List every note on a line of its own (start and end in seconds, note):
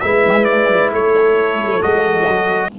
0.00 0.92 G#3
0.00 1.80 E4
0.00 0.93 B4
0.00 0.44 E5
0.44 0.89 D5
0.92 1.81 A3
0.92 2.68 A4
0.92 1.82 C#5
1.80 2.27 G#3
1.80 2.68 F#4
1.80 2.68 D#5
2.27 2.68 F#3